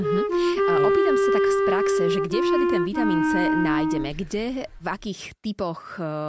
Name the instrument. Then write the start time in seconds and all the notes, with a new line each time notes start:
clarinet
0.00 G#4
0.29 F4
0.55 G4
2.29 F4
2.92 D#4